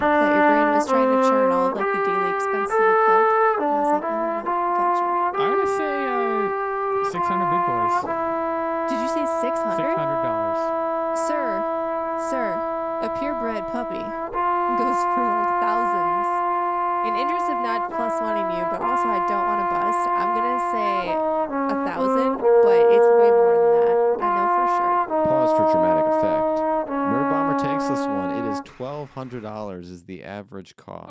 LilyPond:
\new Staff \with { instrumentName = "trombone" } { \time 4/4 \tempo 4 = 67 d'4 c'4 g'4 a'4 | d'8 e'8 f'4 g'2 | f'4 e'2.~ | e'1 |
f'1 | e'4 f'2~ f'8 dis'8 | cis'8 c'8 ais2 f'4 | dis'2 cis'2 | }